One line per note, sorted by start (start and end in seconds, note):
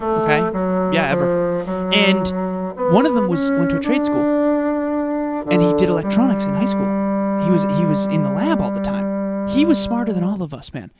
0.00 0.52 A3
0.52 1.07 F#3
1.09 1.64 F3
1.65 2.74 F#3
2.76 3.29 B3
3.29 3.82 C#4
3.82 5.45 D4
5.45 5.99 D3
6.02 10.36 G3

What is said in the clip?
okay? Yeah ever. And one of them was went to a trade school. And he did electronics in high school. He was he was in the lab all the time. He was smarter than all of us man.